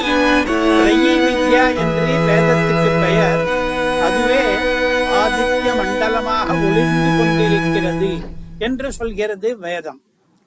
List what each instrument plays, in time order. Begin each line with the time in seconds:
0.00 cello B3, viola D4, violin B4 G#5
0.45 cello A3, viola E4, violin C#5 F#5
0.88 cello B3, violin B4
1.32 viola D#4
1.75 cello E3, viola G#4, violin E5
3.44 cello B3, viola D#4, violin F#5
6.44 cello E3, viola E4, violin G#5